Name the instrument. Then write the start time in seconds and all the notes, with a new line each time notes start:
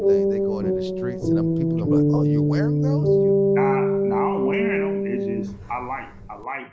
tuba
0.00 G3
0.62 F#3
1.23 E3
1.84 D3
3.02 G3